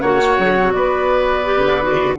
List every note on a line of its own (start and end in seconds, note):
0.00 0.37 A#3
0.00 1.44 F#4
0.00 0.72 C#5
0.00 0.71 F#5
0.38 0.74 F#3
0.72 2.16 B3
0.72 2.16 B4
0.72 2.14 D5
1.44 1.80 G4
1.82 2.16 F#4